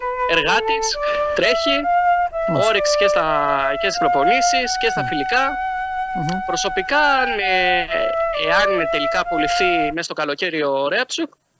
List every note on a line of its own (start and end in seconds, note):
0.00 0.45 B4
0.46 0.92 A4
0.93 1.39 D5
1.40 1.82 E5
1.82 2.28 F5
2.31 2.77 E5
2.77 3.23 D5
3.24 3.93 E5
3.93 4.62 F5
4.62 6.91 F#5
6.91 7.37 G5
7.38 7.85 F#5
7.88 8.33 E5
8.33 8.77 D5
8.77 9.23 E5
9.24 9.93 F5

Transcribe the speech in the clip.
εργάτης, τρέχει. Μάλιστα. Όρεξη και, στα, και στις προπονήσεις και στα φιλικα Μμμ. Προσωπικά, αν, ε, εάν είναι τελικά απολυθεί μέσα στο καλοκαίρι ο Ρέαψουκ,